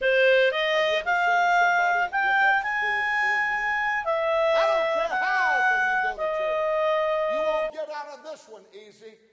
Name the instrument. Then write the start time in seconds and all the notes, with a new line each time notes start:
clarinet
0.01 C5
0.51 D#5
1.04 F5
2.11 G5
2.62 G#5
4.05 E5
5.09 F#5
6.17 D#5